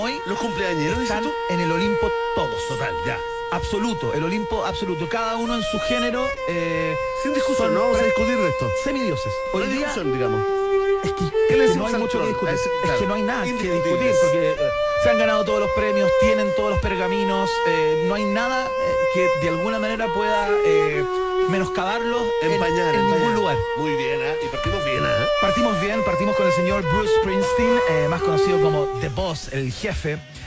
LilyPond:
\new Staff \with { instrumentName = "violin" } { \time 4/4 \tempo 4 = 66 ais'1~ | ais'2 dis''8. cis''16 c''4~ | c''2. g'4~ | g'8 a'8 b'2 c''4 |
d''4 c''4. ais'4. | c''2 ais'8 gis'8 fis'4 | ais'2. d''4~ | d''8 c''4 b'16 a'16 b'4 g'4 | }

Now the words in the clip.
hoy, Los cumpleañeros, dices están tú. en el Olimpo todos. Total, ya. Absoluto, el Olimpo absoluto, cada uno en su género. eh, Sin discusión, no vamos a discutir de esto. Semidioses. No Hoy hay día discusión, digamos. Es que, ¿Qué le que no hay mucho que discutir. Es que no hay nada que discutir porque eh, se han ganado todos los premios, tienen todos los pergaminos, eh, no hay nada eh, que de alguna manera pueda eh, menoscabarlos en- Empañar, en, empañar. ningún lugar. Muy bien, ¿ah? Y partimos bien, ¿ah? Partimos bien, partimos con el señor Bruce Springsteen, eh, más conocido como The Boss, el jefe,